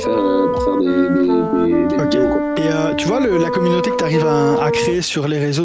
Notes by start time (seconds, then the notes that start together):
0.00 B3
0.83 C#4
1.27 A3
1.68 D4
3.29 B3
4.11 A#3